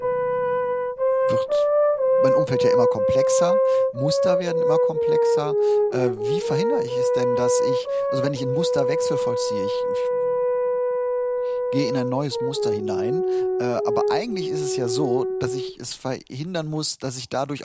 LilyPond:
\new Staff \with { instrumentName = "horn" } { \time 4/4 \tempo 4 = 122 b'2 c''4 d''4 | c''4 b'4 c''2 | cis''4 b'4 ais'4 gis'4 | fis'8 gis'8 ais'4 b'2 |
cis''4 b'2.~ | b'1~ | b'4 ais'8 gis'8 fis'2 | gis'4 fis'2. | }